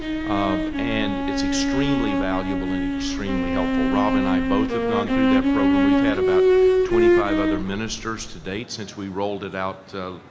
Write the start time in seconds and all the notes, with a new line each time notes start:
0.00 D#4
0.72 C#4
3.25 C4
4.69 A#3
5.07 C4
5.42 C#4
6.14 F#4
6.89 F4
7.24 D#4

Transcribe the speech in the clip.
Uh, and it's extremely valuable and extremely helpful. Robb and I both have gone through that program. We've had about 25 other ministers to date since we rolled it out uh,